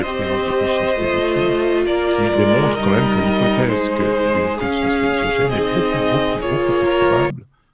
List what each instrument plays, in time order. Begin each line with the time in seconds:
0.00 cello C4, viola G4, violin C5 D#5
0.95 cello A3, viola F4
1.86 cello A#3, violin A#4 D5
2.33 cello G#3
2.75 cello G3, viola D#4, violin D#5
3.66 cello G#3, violin G#4 C5
4.58 viola C#4, cello C#4, violin F5
5.49 cello C4, viola D#4, violin D#5
6.40 cello A#3, viola F4, violin C#5
6.84 violin A#4